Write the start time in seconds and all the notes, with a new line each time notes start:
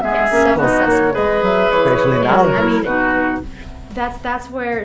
0.00 G#3 B3 G#4 E5
0.30 A#3 C#4
0.57 B3 D#4 F#4 D#5
0.85 A#3 C#5
1.11 G#4 B4 D#5
1.17 G#3
1.42 F#3 E5
1.70 E3 C#5
2.26 F#3 F#4 A#4
2.56 E4
2.82 B2 D#4 F#4 B4